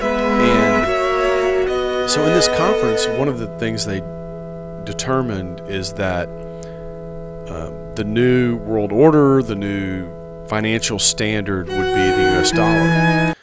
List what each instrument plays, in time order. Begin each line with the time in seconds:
0.00 cello G#3, viola B3, violin B4 E5
0.83 cello A#3, viola F#4, violin C#5
1.66 cello B3, violin B4 D#5
2.10 viola G#4
2.53 viola A4
3.32 cello E3, viola G#4, violin E5
11.67 viola F#4, violin F#5
12.07 cello D#3
12.51 cello E3, viola E4, violin G#5
12.93 viola D#4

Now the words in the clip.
And so in this conference, one of the things they determined is that um, the new world order, the new financial standard would be the US dollar.